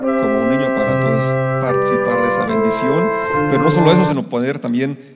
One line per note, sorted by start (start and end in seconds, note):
0.00 0.82 C4
0.00 2.08 G4
0.00 1.66 C5
0.06 1.67 E5
0.86 1.67 C3
1.66 2.47 G3
1.66 2.48 B4
1.66 2.49 D5
2.08 2.47 F4
2.47 3.30 A3
2.47 3.30 E4
2.47 4.12 A4
2.47 4.12 C5
3.32 4.12 D3
3.32 3.73 F4
3.75 4.12 D4